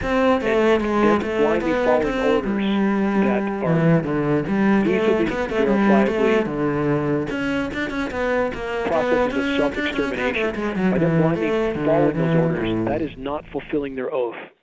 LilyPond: \new Staff \with { instrumentName = "cello" } { \time 4/4 \tempo 4 = 148 c'4 a4 gis4 a4 | b4 c'4 g2~ | g4 e4 d4 g4 | a4 b8 a8 g4 a4 |
d2 cis'4 d'8 cis'8 | b4 ais4 b4 cis'4 | d'8 cis'8 b8 a8 gis8 fis8 e4 | a4 d4 e4 a,4 | }